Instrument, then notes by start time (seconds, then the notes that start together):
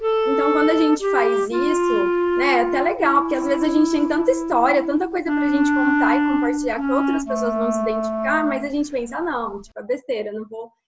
clarinet
0.00 A4
0.99 G4
1.50 F4
2.96 E4
5.24 D4
6.76 C#4
7.24 A3